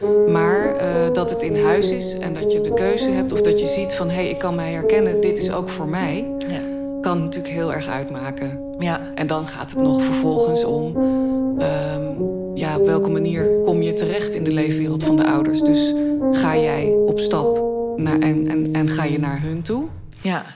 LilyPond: \new Staff \with { instrumentName = "tuba" } { \time 4/4 \tempo 4 = 100 gis4 cis'8 b8 ais8 gis8 fis4 | gis8 ais8 c'8 gis8 cis'2 | a8 gis8 fis4 cis'2~ | cis'1~ |
cis'16 c'4 ais4 c'4 cis'8.~ | cis'16 fis4 g4 gis4.~ gis16 | dis4 dis'4 d'4 c'8 ais8 | gis4 ais4 dis2 | }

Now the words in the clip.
Maar uh, dat het in huis is en dat je de keuze hebt... of dat je ziet van, hé, hey, ik kan mij herkennen, dit is ook voor mij... Ja. kan natuurlijk heel erg uitmaken. Ja. En dan gaat het nog vervolgens om... Um, ja, op welke manier kom je terecht in de leefwereld van de ouders? Dus ga jij op stap naar, en, en, en ga je naar hun toe... Ja.